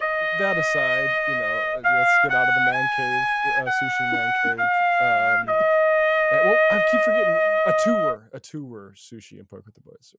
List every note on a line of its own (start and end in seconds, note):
0.00 1.80 D#5
1.83 2.29 F5
2.29 2.71 F#5
2.71 3.62 G#5
3.65 4.56 F#5
4.57 5.46 F5
5.46 8.17 D#5